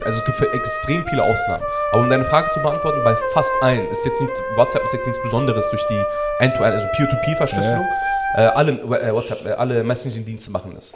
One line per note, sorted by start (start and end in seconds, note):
0.00 1.04 D#5
1.04 1.58 F5
1.59 2.13 D5
2.13 2.66 D#5
2.69 3.20 D5
3.20 3.74 C5
3.74 4.27 A#4
4.27 5.34 C5
5.34 6.41 D5
6.41 7.48 E5
7.50 8.57 G5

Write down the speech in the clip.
Also es gibt extrem viele Ausnahmen. Aber um deine Frage zu beantworten, bei fast allen ist jetzt nichts, WhatsApp ist jetzt nichts Besonderes durch die End-to-End, also Peer-to-Peer-Verschlüsselung. Ja. Äh, alle äh, WhatsApp, äh, alle Messaging-Dienste machen das.